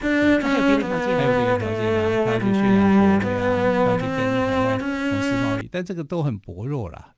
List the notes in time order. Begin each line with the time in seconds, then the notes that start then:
0.02 D4
0.41 C#4
0.81 B3
1.60 A3
2.40 G3
3.23 B3
4.00 C4
4.80 C#4